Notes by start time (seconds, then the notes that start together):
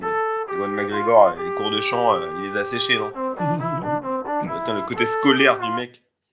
0.02 A4
0.48 G4
0.92 F4
1.36 G4
3.14 C4
3.38 D4
3.59 E4
3.82 D4
4.02 C4
4.26 D4
4.46 E4
4.96 A4
5.37 G4
5.59 F4